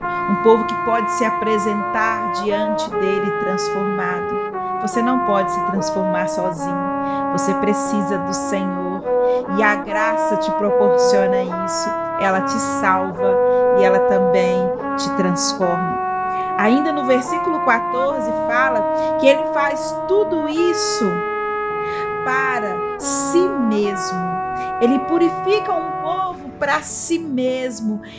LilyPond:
\new Staff \with { instrumentName = "trombone" } { \time 4/4 \tempo 4 = 73 f'2. dis'8 gis'8~ | gis'4. fis'8 f'4 dis'4 | cis'2. b8 cis'8 | dis'4 b4 e'4 cis'4 |
b2 cis'4 fis'4~ | fis'4 f'4 dis'2~ | dis'4 gis'2. | cis'4 fis'2. | }